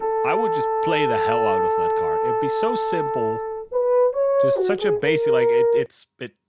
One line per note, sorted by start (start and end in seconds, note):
0.00 3.68 A4
3.71 4.13 B4
4.13 4.56 C#5
4.56 4.78 F#4
4.78 5.00 G#4
5.02 5.86 A#4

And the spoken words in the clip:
I would just play the hell out of that card. It'd be so simple, just such a basic, like it, it's it